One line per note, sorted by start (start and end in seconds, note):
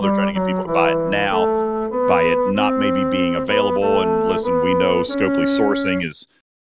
0.00 0.32 G3
0.33 0.65 F#3
0.65 1.28 E3
1.29 1.90 A3
1.90 2.53 B3
2.53 3.47 C4
3.47 3.79 B3
3.80 4.42 A3
4.42 5.05 B3
5.08 6.03 C#4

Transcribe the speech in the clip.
They're trying to get people to buy it now. By it not maybe being available. And listen, we know Scopely sourcing is